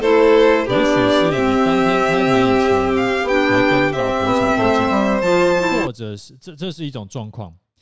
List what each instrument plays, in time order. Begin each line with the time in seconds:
0.00 bassoon A3, clarinet E4, violin A4 C5
0.65 bassoon B3, clarinet D4, violin G4 D5
1.30 bassoon C4, clarinet C4, violin E5
2.96 violin F5
3.23 bassoon B3, clarinet D4, violin G5
3.92 bassoon C4, clarinet C4, violin E5
4.25 bassoon B3
4.56 bassoon A3, violin C5
4.90 bassoon G3
5.21 bassoon F3, clarinet F4, violin A5
5.59 clarinet E4